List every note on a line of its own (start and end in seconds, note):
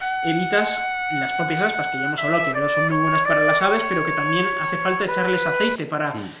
0.00 2.17 F#5
2.17 2.53 E5
2.53 2.89 D5
2.90 3.25 C#5
3.25 3.60 D5
3.60 5.05 C#5
5.07 5.76 B4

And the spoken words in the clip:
evitas las propias aspas, que ya hemos hablado que no son muy buenas para las aves, pero que también hace falta echarles aceite para Mm.